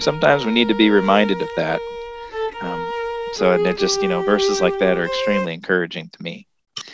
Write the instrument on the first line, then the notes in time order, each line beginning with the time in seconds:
violin
0.00 A#4
2.31 A4
2.52 A#4
3.36 G#4
3.78 G4
5.04 C5